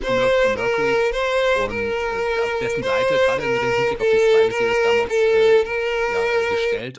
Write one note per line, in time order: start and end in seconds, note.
0.03 0.56 C5
0.56 1.11 A#4
1.11 1.68 C5
1.69 2.82 A#4
2.82 3.38 C5
3.39 3.95 A#4
3.99 4.49 A4
4.49 5.06 A#4
5.09 5.64 A4
5.64 6.78 A#4